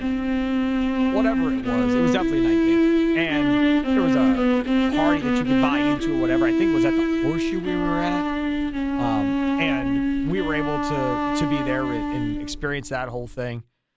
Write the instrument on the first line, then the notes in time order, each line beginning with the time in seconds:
viola
0.00 C4
1.64 B3
2.19 E4
3.29 D4
3.84 C4
4.35 B3
4.66 C4
4.92 D4
5.21 B3
5.45 C4
5.71 D4
6.00 E4
7.64 D4
8.72 C#4
10.35 D4